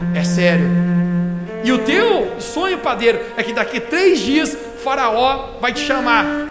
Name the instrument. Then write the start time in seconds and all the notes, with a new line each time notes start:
cello
0.00 F3
1.46 A3
2.24 A#3
5.74 D4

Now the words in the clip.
É sério. E o teu sonho, padeiro, é que daqui três dias Faraó vai te chamar.